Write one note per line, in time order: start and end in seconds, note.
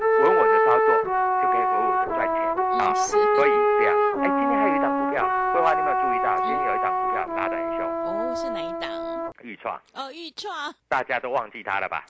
0.00 1.03 A4
1.04 2.07 F#4
2.09 2.56 E4
2.56 3.08 F#4
3.11 4.15 G#4
4.15 5.18 C#4
5.20 7.26 F#4
7.26 9.32 E4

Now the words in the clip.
稳稳的操作就可以稳稳的赚钱啊。嗯，是，所以这样，哎，今天还有一档股票，桂花，你有没有注意到？今天有一档股票拉得很凶，哦，是哪一档？豫创，哦，豫创，大家都忘记它了吧？